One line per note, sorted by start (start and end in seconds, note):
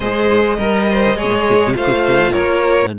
0.00 0.57 G#3
0.00 0.59 G#4
0.00 0.57 C5
0.00 1.74 D#5
0.57 1.15 G3
0.57 0.86 A#4
0.57 1.17 A#4
0.90 1.16 C5
1.15 1.73 G#3
1.15 1.73 G#4
1.15 1.75 C#5
1.73 2.32 A3
1.73 2.87 F4
1.73 2.31 C5
1.73 2.32 F5
2.31 2.87 A#3
2.31 2.87 A#4
2.31 2.87 C#5